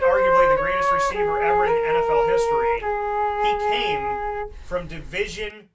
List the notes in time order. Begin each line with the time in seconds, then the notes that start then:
0.00 C5
0.56 C#5
1.14 G#4
1.66 A#4
2.81 G#4